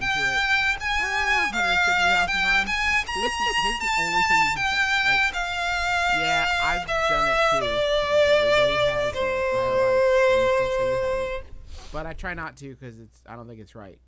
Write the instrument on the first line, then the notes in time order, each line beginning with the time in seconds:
violin
0.00 G5
0.80 G#5
1.52 F5
2.27 G5
2.66 G#5
3.06 A#5
3.80 A5
4.56 G5
5.33 F5
6.88 E5
7.61 D5
9.13 C5